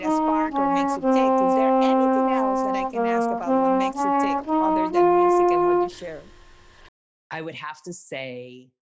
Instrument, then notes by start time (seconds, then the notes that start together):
saxophone
0.00 D#4
0.48 C#4
0.99 C4
2.91 A#3
3.43 C4
3.92 C#4
4.44 D#4
4.90 F4